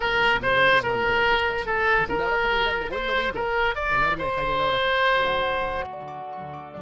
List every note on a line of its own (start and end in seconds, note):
0.00 0.39 A#4
0.42 0.82 C5
0.82 1.66 A#4
1.66 2.07 A4
2.09 2.91 A#4
2.91 3.33 C5
3.34 3.75 A#4
3.75 4.16 D5
4.18 5.85 C5